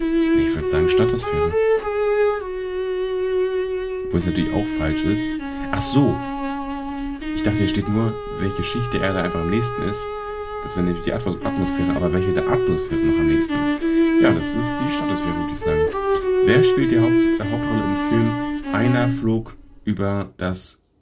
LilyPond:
\new Staff \with { instrumentName = "viola" } { \time 4/4 \tempo 4 = 100 e'4 fis'4 gis'8 a'8 gis'4 | fis'2. dis'4~ | dis'4 cis'2. | dis'4 gis'2.~ |
gis'2. cis'4 | fis'4. e'4 d'8 e'4 | d'2 a'8 g'8 fis'4 | e'4 d'2 cis'4 | }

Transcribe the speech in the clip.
Nee, ich würde sagen Stratosphäre. Obwohl es natürlich auch falsch ist. Ach so. Ich dachte, hier steht nur, welche Schicht der Erde einfach am nächsten ist. Das wäre nämlich die Atmosphäre, aber welche der Atmosphäre noch am nächsten ist. Ja, das ist die Stratosphäre, würde ich sagen. Wer spielt die Haupt Hauptrolle im Film Einer flog über das